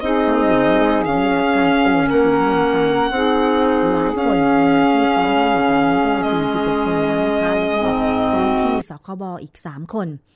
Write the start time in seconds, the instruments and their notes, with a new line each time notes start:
0.00 bassoon C4, clarinet D#4, saxophone G#4, violin D#5
1.05 bassoon C#4, clarinet C#4, violin F5
2.06 bassoon A#3, saxophone A#4, violin F#5
3.10 bassoon C4, clarinet D#4, saxophone G#4
4.14 bassoon C#4, clarinet C#4, violin F5
5.21 bassoon C#3
6.22 bassoon G#3, violin D#5
7.80 bassoon G#2, clarinet C4
8.30 saxophone F#4